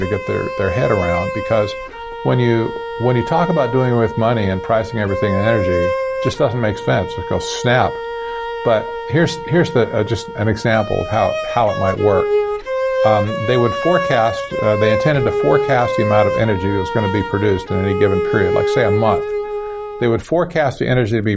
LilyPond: \new Staff \with { instrumentName = "violin" } { \time 4/4 \tempo 4 = 95 c''2. ais'4~ | ais'1 | c''2 ais'2~ | ais'1~ |
ais'4 dis''4. cis''8 gis'4 | c''4 cis''2 c''4 | gis'4 c''4 ais'2 | gis'1 | }